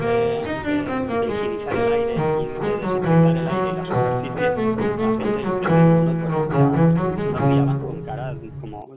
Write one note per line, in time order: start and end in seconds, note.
0.00 0.43 A#3
0.45 0.64 D#4
0.64 0.85 D4
0.87 1.08 C4
1.08 1.28 A#3
1.28 1.71 G#3
1.74 2.16 A#3
2.16 2.60 D#3
2.61 2.82 G#3
2.82 3.04 F#3
3.05 3.48 E3
3.48 3.92 F#3
3.93 4.36 B2
4.38 4.56 B3
4.56 4.78 A3
4.79 4.97 G#3
4.97 5.19 A3
5.24 5.43 G#3
5.43 5.65 F#3
5.67 6.30 E3
6.30 6.52 D#3
6.53 6.74 C#3
6.75 6.96 E3
6.96 7.16 F#3
7.16 7.38 G#3
7.38 7.82 C#3